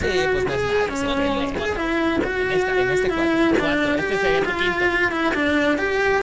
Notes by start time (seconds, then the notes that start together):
0.02 F#4
0.48 G#4
0.88 C#4
1.58 G#4
1.76 E4
2.23 F#4
3.09 E4
3.59 D4
3.98 G4
4.44 F4
5.11 E4
5.34 D4
5.78 G4